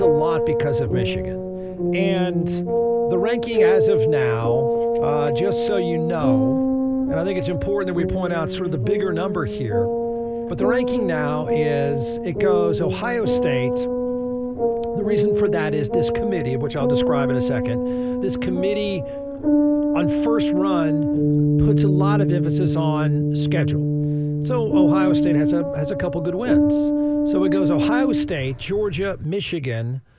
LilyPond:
\new Staff \with { instrumentName = "tuba" } { \time 4/4 \tempo 4 = 68 ais4 fis4 f4 ais4 | a4 ais2 c'4 | cis'4 fis4 gis4 ais4 | b4 ais4 gis8 fis8 b4~ |
b8 ais8 gis4 ais4 b4~ | b4 cis'4 d'2 | d1 | d'4 cis'4 d'2 | }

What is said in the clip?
a lot because of Michigan. And the ranking as of now, uh, just so you know, and I think it's important that we point out sort of the bigger number here, but the ranking now is it goes Ohio State. The reason for that is this committee, which I'll describe in a second. This committee on first run puts a lot of emphasis on schedule. So Ohio State has a has a couple good wins. So it goes Ohio State, Georgia, Michigan,